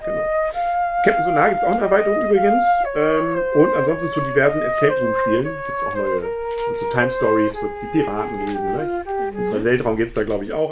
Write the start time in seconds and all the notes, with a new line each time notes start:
0.00 D#5
0.52 F5
1.81 D#5
2.34 F5
2.84 C#5
3.36 C5
3.87 C#5
4.40 D#5
4.89 C5
5.43 C#5
5.94 C5
6.21 A#4
7.00 C5
7.53 G#4
8.53 G4
8.77 F4
9.05 G4
9.33 G#4